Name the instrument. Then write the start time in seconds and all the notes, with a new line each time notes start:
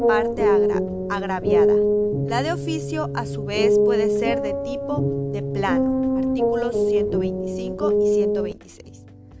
tuba
0.00 A#3
0.38 G#3
0.71 F#3
1.44 G#3
2.12 C#3
3.56 G#3
4.24 C#4
4.96 C#3
5.68 C4
6.38 A#3
6.72 G#3
7.12 F#3
7.79 G#3